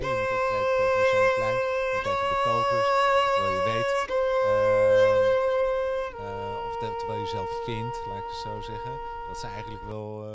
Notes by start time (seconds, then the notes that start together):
0.02 C5
2.04 C#5
4.09 C5
6.12 A#4